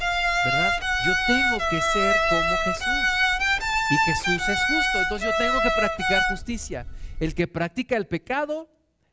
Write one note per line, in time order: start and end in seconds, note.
0.00 0.80 F5
0.81 1.59 F#5
1.59 2.79 E5
2.80 3.39 F#5
3.39 3.59 G5
3.60 4.20 A5
4.23 4.38 G5
4.38 5.18 F#5
5.21 5.98 E5
5.98 6.38 F#5